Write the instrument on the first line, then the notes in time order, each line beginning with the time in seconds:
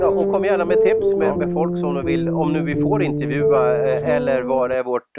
tuba
0.00 G3
0.67 A3
1.00 G3
1.34 F3
2.02 E3
2.72 D3
3.37 A3
4.04 B3